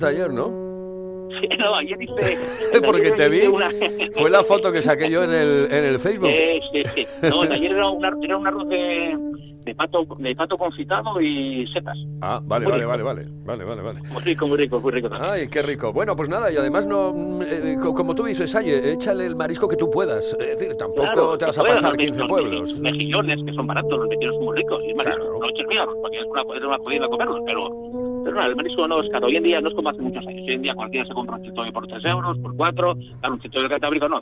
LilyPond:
\new Staff \with { instrumentName = "tuba" } { \time 4/4 \tempo 4 = 58 fis2 b8 a8 gis4 | a4 b4 cis'4 d'4~ | d'4 d2.~ | d1 |
d'4 c'4 b4 a4~ | a4 d'4 d4 a4~ | a2 ais4 b4 | gis4 fis2 b,4 | }